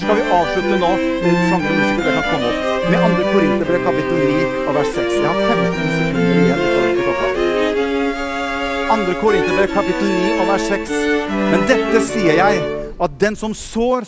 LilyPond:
<<
  \new Staff \with { instrumentName = "violin" } { \time 4/4 \tempo 4 = 149 g''2. a''4 | g''4 f''4 dis''4 d''4~ | d''4 c''2.~ | c''16 d''2 g''4 f''8.~ |
f''4~ f''16 cis''4 dis''4 f''8.~ | f''2. fis''8 gis''8 | a''2. fis''4 | e''2 d''2 | }
  \new Staff \with { instrumentName = "violin" } { \time 4/4 b'8 c''8 d''8 b'8 c''2 | b'4 c''8 d''4 c''4. | b'4 g'2~ g'8. a'16~ | a'16 ais'2. a'8.~ |
a'16 c''4 ais'4 gis'4.~ gis'16~ | gis'16 cis''2~ cis''8. a'8 b'8 | cis''2. a'4 | b'4 a'8 g'8 fis'2 | }
  \new Staff \with { instrumentName = "viola" } { \time 4/4 d'4 g'8 f'8 e'4 f'8 e'8 | d'4 c'8 d'8 dis'8 g'8 gis'8 d'8 | g'8 f'8 dis'2.~ | dis'16 f'4 g'4 c'4.~ c'16~ |
c'16 f'4. fis'8 f'8 dis'8 cis'8.~ | cis'16 gis'2~ gis'8. fis'4 | e'2. d'4~ | d'4 cis'4 a2 | }
  \new Staff \with { instrumentName = "cello" } { \time 4/4 g8 a8 b8 g8 c'4 f4 | g4 a8 b8 c'4 f4 | g4 c2~ c16 c'8.~ | c'16 ais8 gis8 g8 f8 e4 f8.~ |
f16 a4 ais4 c'4 cis'8.~ | cis'2. d'4 | cis'8 b8 a2 d'4 | g4 a4 d2 | }
>>